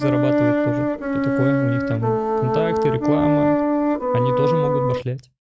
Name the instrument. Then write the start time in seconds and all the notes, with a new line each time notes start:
bassoon
0.00 D4
0.99 C#4
2.00 A3
2.99 D4
3.99 B3